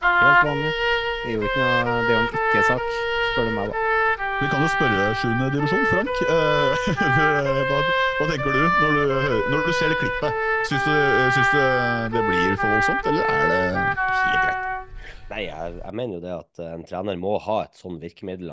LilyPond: \new Staff \with { instrumentName = "oboe" } { \time 4/4 \tempo 4 = 129 f'4 ais'2 c''4 | ais'4 a'4 ais'2 | a'4 g'2. | a'4 b'2 g'4 |
c''2 d''4. c''8 | b'2 a'4 g'4~ | g'2 a'4 g'4 | a'4. g'8 fis'2 | }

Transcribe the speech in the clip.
Helt vanlig. Det er jo ikke noe, det er jo en ikke-sak, spør du meg, da. Vi kan jo spørre 7. divisjon, Frank. Eh, hva, hva tenker du når du, når du ser det klippet? Syns du, syns du det blir for voldsomt, eller er det helt greit? Nei, jeg, jeg mener jo det at eh, en trener må ha et sånn virkemiddel